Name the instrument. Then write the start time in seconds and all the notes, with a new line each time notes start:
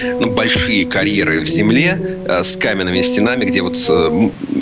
tuba
0.00 B3
0.97 D#3
1.47 E3
1.97 F#3
2.92 B3
3.84 A#3